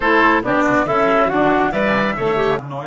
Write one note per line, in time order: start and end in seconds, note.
0.00 0.42 A3
0.00 0.44 E4
0.00 0.42 A4
0.00 0.42 C5
0.42 0.85 B3
0.42 0.86 D4
0.42 0.63 G4
0.42 0.86 D5
0.63 0.85 F#4
0.86 1.31 C#4
0.86 1.30 E4
0.86 1.27 A4
0.86 1.29 E5
1.27 1.72 D4
1.27 1.70 F#4
1.27 1.72 F#5
1.34 1.72 D4
1.72 2.15 G3
1.72 2.15 B4
1.72 2.15 D5
1.72 2.58 E5
2.16 2.59 A3
2.16 2.36 A4
2.16 2.59 C#5
2.36 2.57 G4